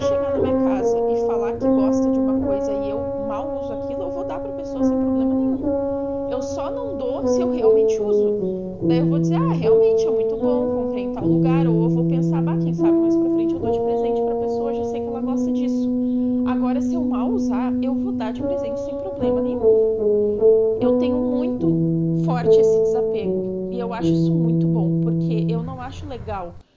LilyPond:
\new Staff \with { instrumentName = "tuba" } { \time 4/4 \tempo 4 = 75 cis'8 c'8 ais4 c'4 cis'4~ | cis'2 c'4 cis'4~ | cis'4 b8 a8 gis8 fis8 e4 | a4 b4 e2 |
e'4 ais2 b4~ | b2. cis'4 | b8 a8 gis8 a8 b4 e4 | a4 fis4 e2 | }